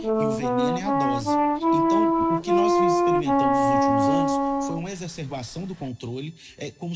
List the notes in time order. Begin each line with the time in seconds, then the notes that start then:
0.00 A3
0.39 B3
0.80 C#4
1.22 D4
1.58 E4
2.43 F4
3.21 C#4